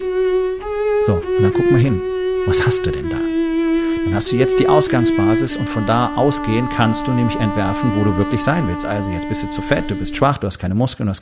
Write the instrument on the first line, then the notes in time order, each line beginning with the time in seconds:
viola
0.00 F#4
0.61 G#4
1.23 F#4
1.52 F4
1.85 F#4
3.03 E4
4.26 F#4
4.87 E4
5.48 D4